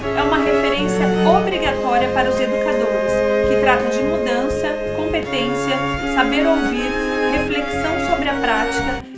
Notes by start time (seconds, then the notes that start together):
0.00 C#4 G#4 C#5 E5
0.76 F#3 A4 F#5
1.14 D#5
1.50 G#3 G#4 C5 D#5
5.23 C#3 C#5 F5
6.00 C#4 G#4
6.40 F#5
6.74 C4 D#4 G#5
7.48 C#4 F5
8.26 A#3 A#4 F#5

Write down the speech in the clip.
é uma referência obrigatória para os educadores, que trata de mudança, competência, saber ouvir, reflexão sobre a prática,